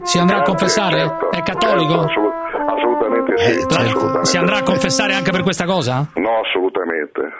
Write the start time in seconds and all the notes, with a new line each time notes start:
0.00 F4
0.52 E4
1.56 F4
2.01 E4
2.57 D4
3.05 C4
3.29 A#3
3.52 C4